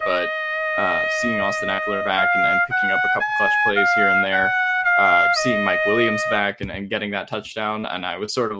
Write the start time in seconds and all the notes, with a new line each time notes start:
0.00 D#5
2.15 F5
2.69 F#5
3.19 G#5
3.74 F5
4.31 F#5
4.84 F5
5.36 D#5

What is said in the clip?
But uh, seeing Austin Ekeler back and, and picking up a couple clutch plays here and there, uh, seeing Mike Williams back and, and getting that touchdown, and I was sort of